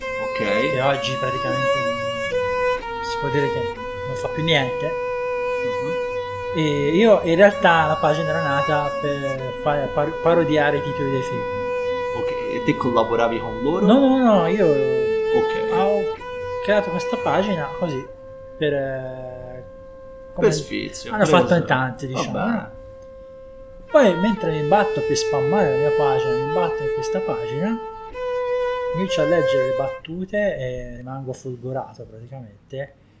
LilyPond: \new Staff \with { instrumentName = "violin" } { \time 4/4 \tempo 4 = 64 c''4 cis''4. b'8 ais'4 | b'1 | cis''2 b'2~ | b'2.~ b'16 a'8.~ |
a'4~ a'16 b'2 c''8.~ | c''1~ | c''4. ais'8 a'2~ | a'2 b'4 c''4 | }